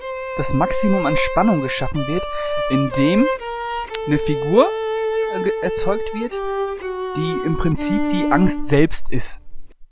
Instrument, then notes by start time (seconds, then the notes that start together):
violin
0.00 C5
1.95 D5
2.90 C5
3.39 A#4
3.89 A4
6.29 G4
6.81 F#4
7.75 D4